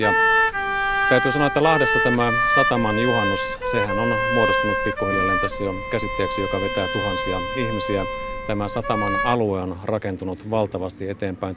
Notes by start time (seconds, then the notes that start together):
0.01 A4
0.52 G4
1.62 A4
2.19 D5
2.74 C5
3.61 B4
3.87 C5
4.95 D5
5.50 C5
8.82 C#5